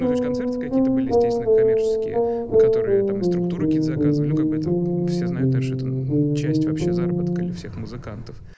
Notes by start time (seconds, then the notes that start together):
0.00 B3
0.70 C4
1.10 A#3
1.44 A3
2.12 A#3
2.51 A3
2.86 G3
3.20 F3
3.58 D#3
3.96 D3
4.29 D#3
4.65 F3
5.37 C3
6.08 D3
6.44 D#3
6.80 F3